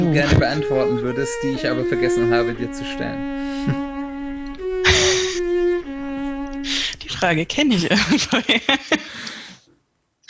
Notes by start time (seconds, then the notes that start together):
0.00 D#4
0.52 G#4
1.07 A#4
1.55 D#4
1.79 F4
2.56 C#4
4.58 F#4
5.32 F4
5.83 C#4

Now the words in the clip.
du gerne beantworten würdest, die ich aber vergessen habe, dir zu stellen. Die Frage kenne ich irgendwoher.